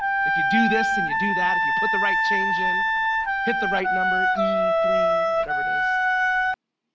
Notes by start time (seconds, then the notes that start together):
0.00 G5
1.08 A5
3.25 G5
3.83 F#5
4.36 E5
5.46 F#5